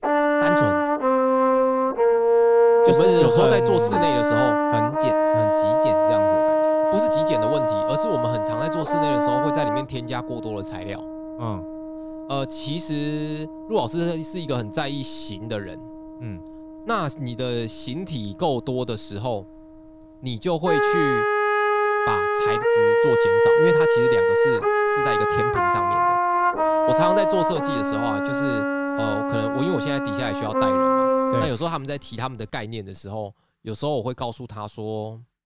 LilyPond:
\new Staff \with { instrumentName = "trombone" } { \time 4/4 \tempo 4 = 61 d'4 c'4 ais2 | d'4 dis'2.~ | dis'4 d'4 dis'2~ | dis'1~ |
dis'1~ | dis'4 gis'2 ais'4~ | ais'4 gis'4 f'4 dis'4 | cis'2. c'4 | }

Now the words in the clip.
单纯。就是我们有时候在做室内的时候，很简很极简这样子的感觉。不是极简的问题，而是我们很常在做室内的时候，会在里面添加过多的材料。嗯呃，其实陆老师是一个很在意形的人，嗯那你的形体够多的时候，你就会去把材质做减少，因为它其实两个是是在一个天平上面的。我常常在做设计的时候啊，就是呃，可能我因为我现在底下也需要带人嘛，对那有时候他们在提他们的概念的时候，有时候我会告诉他说，